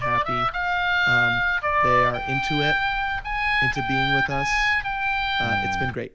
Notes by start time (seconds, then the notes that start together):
0.00 D5
0.24 E5
0.53 F5
1.62 D5
2.13 G5
3.24 G#5
3.75 G5
4.29 G#5
4.84 G5